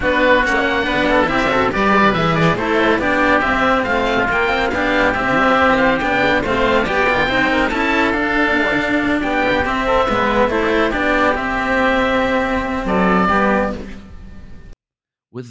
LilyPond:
<<
  \new Staff \with { instrumentName = "oboe" } { \time 4/4 \tempo 4 = 140 b'4 fis''2 e''4 | d''4 e''8 d''8 c''4 d''4 | e''4 f''4 g''4 f''4 | e''4. f''8 g''4 f''4 |
g''2 a''4 f''4~ | f''4. g''4 e''4.~ | e''8 c''4 d''4 e''4.~ | e''2 d''2 | }
  \new Staff \with { instrumentName = "oboe" } { \time 4/4 fis'2 b'8 a'8 g'8 a'8 | b'2 a'4 g'4~ | g'4 f'2 g'4~ | g'2. c''4 |
d''4 c''8 ais'8 a'2~ | a'4. g'4. a'8 b'8~ | b'8 a'4 g'2~ g'8~ | g'2 a'4 g'4 | }
  \new Staff \with { instrumentName = "cello" } { \time 4/4 d'4 cis'4 d'4 e'8 fis'8 | g'4 gis'4 e'4 d'4 | c'2 ais8 c'8 d'4 | c'2 d'4 c'4 |
g'8 f'8 dis'4 e'4 d'4~ | d'2~ d'8 c'4 b8~ | b8 e'4 d'4 c'4.~ | c'2. b4 | }
  \new Staff \with { instrumentName = "cello" } { \time 4/4 b4 ais4 b4 c'4 | g4 e4 a4 b4 | c'4 a4 ais4 b4 | c'2 b4 a4 |
b4 c'4 cis'4 d'4~ | d'4. b4 c'4 gis8~ | gis8 a4 b4 c'4.~ | c'2 fis4 g4 | }
>>